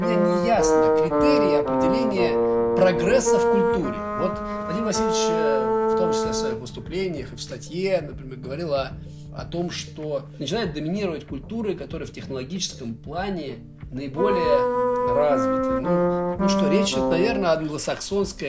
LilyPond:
\new Staff \with { instrumentName = "bassoon" } { \time 4/4 \tempo 4 = 110 f4 dis4 d4 c4 | ais,2 ais4 gis4~ | gis4 a2. | d1~ |
d1~ | d1~ | d2 b2 | c'4 f4 g4 c4 | }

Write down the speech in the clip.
меня не ясно критерии определения прогресса в культуре. Вот Владимир Васильевич, э, в том числе в своих выступлениях и в статье, например, говорил о, о том, что начинают доминировать культуры, которые в технологическом плане наиболее развиты. Ну, ну что, речь идет, наверное, о англосаксонской,